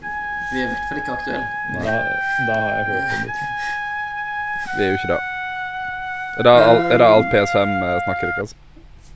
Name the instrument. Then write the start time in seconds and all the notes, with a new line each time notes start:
trumpet
0.00 G#5
1.86 G5
3.26 G#5
4.66 F#5
6.54 F5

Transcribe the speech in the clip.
Vi er i hvert fall ikke aktuelle. Da, da har jeg hørt om det. Vi er jo ikke det. Er det, all, er det alt PS5 eh, snakker ikke, altså?